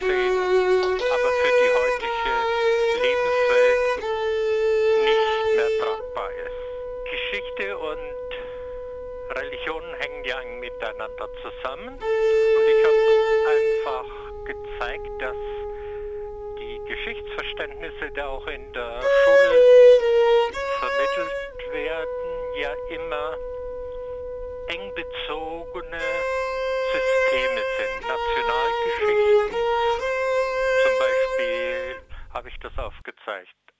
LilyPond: \new Staff \with { instrumentName = "violin" } { \time 4/4 \tempo 4 = 60 fis'4 b'4 ais'4 b'4 | a'2 b'2~ | b'1 | a'2 gis'2~ |
gis'2. cis''8 b'8 | ais'8 cis''4 b'2~ b'8~ | b'2 c''2 | ais'4 gis'8 ais'8 c''2 | }